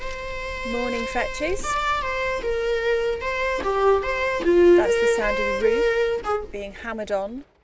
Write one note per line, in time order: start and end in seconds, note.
0.00 1.60 C5
1.63 2.01 D5
2.01 2.41 C5
2.42 3.21 A#4
3.21 3.61 C5
3.63 4.02 G4
4.02 4.42 C5
4.44 4.84 F4
4.84 5.23 A#4
5.23 5.61 C5
5.61 6.21 A#4
6.23 6.43 G#4